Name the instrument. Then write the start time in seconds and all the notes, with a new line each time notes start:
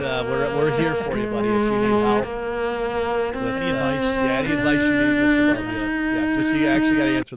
cello
0.00 A#3
1.13 G#3
2.23 A#3
3.33 C4
4.46 D4
5.56 D#4